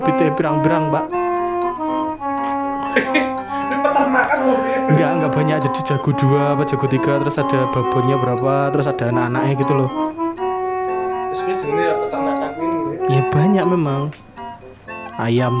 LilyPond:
\new Staff \with { instrumentName = "saxophone" } { \time 4/4 \tempo 4 = 139 c'4 dis'4. f'4. | dis'4 cis'2 c'4 | cis'2 c'2~ | c'2 cis'2 |
e'4 cis'4 fis'2~ | fis'4 e'8 dis'8 cis'4 dis'8 e'8 | fis'2. gis'4 | cis'4 e'4 fis'2 | }